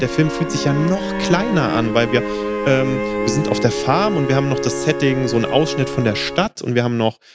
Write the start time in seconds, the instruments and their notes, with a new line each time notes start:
0.00 cello A#3, viola C#4, violin F4 C#5
0.47 cello G#3
0.93 cello G3, viola D#4, violin A#4
1.37 cello D#3
1.81 cello G#3, violin G#4 C5
2.78 cello G#2
3.19 viola F4
3.47 viola F#4
3.69 cello C#3, viola F4, violin C#5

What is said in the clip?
Der Film fühlt sich ja noch kleiner an, weil wir ähm, wir sind auf der Farm und wir haben noch das Setting, so ein Ausschnitt von der Stadt und wir haben noch